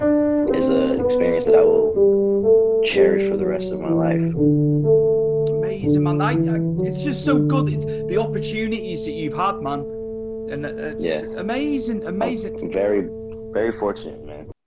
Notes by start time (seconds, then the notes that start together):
0.00 D4
0.49 C4
0.98 B3
1.45 A3
1.95 G3
2.42 A3
2.94 G3
3.39 F#3
3.85 E3
4.36 D3
4.83 A3
5.82 D3
6.30 E3
6.76 F#3
7.24 D3
7.71 A3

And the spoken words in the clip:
is an experience that I will cherish for the rest of my life. Amazing, man. I, I it's just so good. It, the opportunities that you've had, man, and it's Yeah. amazing, amazing. I'm very, very fortunate, man.